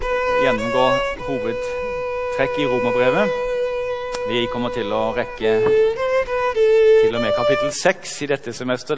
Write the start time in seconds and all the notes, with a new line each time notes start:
0.01 B4
0.58 C#5
1.19 B4
5.39 A4
5.96 C5
6.26 B4
6.54 A4
7.13 D5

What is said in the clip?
gjennomgå hovedtrekk i romerbrevet. Vi kommer til å rekke til og med kapittel 6 i dette semesteret.